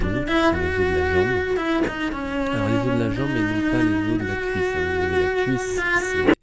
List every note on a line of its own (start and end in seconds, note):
0.01 0.27 D4
0.27 0.53 E4
0.53 1.56 F#4
1.56 1.83 E4
1.87 2.12 D#4
2.12 3.15 C#4
3.15 4.20 D#4
4.20 5.78 F#4
5.78 6.01 F4
6.01 6.27 F#4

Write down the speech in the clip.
montent, qui sont les os de la jambe. Alors les os de la jambe et non pas les os de la cuisse. Hein. Vous avez la cuisse, c'est